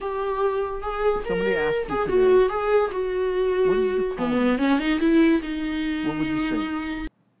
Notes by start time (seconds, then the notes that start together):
0.00 G4
0.82 G#4
1.25 A#4
1.89 G#4
2.08 F#4
2.49 G#4
2.91 F#4
4.18 B3
4.58 C#4
4.79 D#4
4.99 E4
5.42 D#4